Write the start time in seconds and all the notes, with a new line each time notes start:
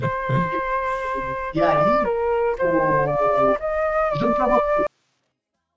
0.01 C5
1.55 D5
2.04 A#4
2.58 C5
3.06 D5
3.59 D#5
4.10 D5